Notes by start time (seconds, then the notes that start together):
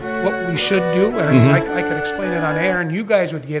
0.00 A3 F#4 C#5 F#5
0.57 B3 B4 D5
1.10 C#4 E4 A4 E5
1.65 D4 F#5
2.22 B3 B4 G#5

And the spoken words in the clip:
what we should do. And I, mean, I, I could explain it on air and you guys would get